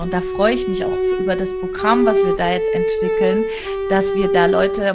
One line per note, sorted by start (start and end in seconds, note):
0.02 1.77 F#4
1.77 2.37 G4
2.40 3.60 A4
3.63 4.83 G4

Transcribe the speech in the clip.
Und da freue ich mich auch über das Programm, was wir da jetzt entwickeln, dass wir da Leute,